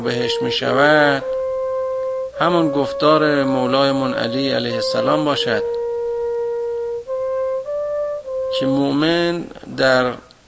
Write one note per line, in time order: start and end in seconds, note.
0.00 0.59 A#4
0.60 0.89 G#4
0.89 1.18 A#4
1.18 2.33 C5
2.33 4.68 C#5
4.68 5.27 C5
5.29 7.06 A#4
7.06 7.64 C5
7.65 8.24 D5
8.24 8.83 C5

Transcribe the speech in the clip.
بهش می شود همون گفتار مولایمون علی علیه السلام باشد که مؤمن در